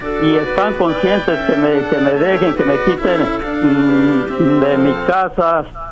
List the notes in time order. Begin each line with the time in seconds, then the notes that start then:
0.00 D4 F#4 A4 D5
0.43 B3 B4
0.82 B4 D5 G5
1.24 C#4 A4 E5
1.70 D4 F#5
1.93 D5
2.13 A3 C#5 E5
2.36 G4
2.54 B3 F#4 B4 D5
2.97 C#4 E4 A4 E5
3.42 D4 F5
3.85 B3 G4
4.28 C4 E5
4.69 F3 A4 F5